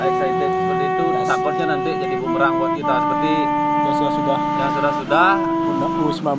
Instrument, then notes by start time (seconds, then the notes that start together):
saxophone
0.00 F#4
2.21 E4
2.79 D4
5.04 E4